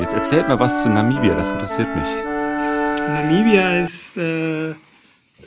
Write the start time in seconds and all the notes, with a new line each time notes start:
0.00 C#4 E4 A4 E5
0.29 G4
0.54 D4 F#4 F#5
1.12 G3 B4 E5
1.67 A3 C#4 A4
2.21 D3 D4 F#5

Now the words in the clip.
Jetzt erzählt mal was zu Namibia, das interessiert mich. Namibia ist, äh,